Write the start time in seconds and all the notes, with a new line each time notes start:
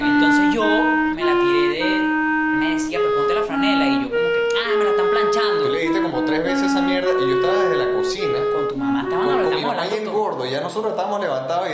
0.00 D4
0.57 D#4
1.18 F4
1.76 D#4
2.91 G#4
3.47 C#4
4.09 A#4
4.65 G#4
5.81 E4
6.10 D#4
6.44 C#4
7.01 F#4
8.16 G#4
8.74 C#4
9.02 F#4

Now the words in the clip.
Entonces yo me la tiré de él me decía, "Pero ponte la franela" y yo como que, "Ah, me la están planchando." Tú le dijiste como tres veces esa mierda y yo estaba desde la cocina Con tu mamá estaban con, con mi mamá y el gordo, ya nosotros estábamos levantados y